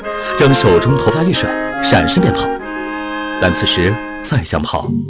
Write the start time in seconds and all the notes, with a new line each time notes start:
0.00 G#3 G#4 C5 D#5
0.25 F#4
0.43 A3 F4 F5
0.66 D#5
0.86 A#3 A#4 C#5
1.30 C4 D#4 G#4 D#5
1.71 C#4 F5
2.14 A#3 A#4 G5
2.58 G#3 D#4 C5 G#5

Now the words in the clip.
将手中头发一甩，闪身便跑。但此时再想跑，